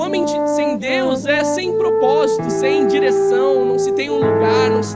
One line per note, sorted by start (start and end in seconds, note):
0.00 0.80 D4
0.80 1.21 C4
1.22 1.62 D4
1.62 2.43 A4
2.45 4.07 G4
4.07 4.85 A4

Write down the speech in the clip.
homem sem Deus é sem propósito, sem direção, não se tem um lugar, não se